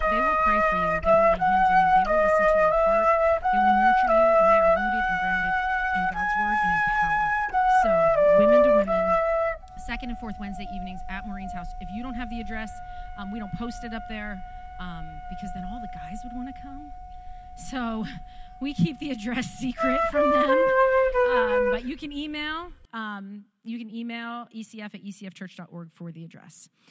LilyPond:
\new Staff \with { instrumentName = "flute" } { \time 4/4 \tempo 4 = 88 dis''4. e''8 fis''4 dis''4 | e''4 fis''4 e''4 fis''4~ | fis''4 gis''2 fis''8 e''8 | d''4 e''4 fis''2~ |
fis''1~ | fis''1~ | fis''1~ | fis''4 e''8 d''8 c''4 b'4 | }